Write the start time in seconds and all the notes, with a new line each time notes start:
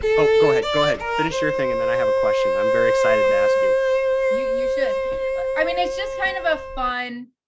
0.02 A4
0.62 D5
0.99 A#4
1.31 C5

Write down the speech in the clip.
oh go ahead, go ahead. Finish your thing and then I have a question. I'm very excited to ask you. you you should. I mean, it's just kind of a fun.